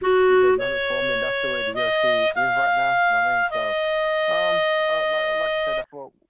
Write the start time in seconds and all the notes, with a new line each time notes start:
0.01 F#4
0.58 C#5
1.74 D#5
2.35 F5
3.50 D#5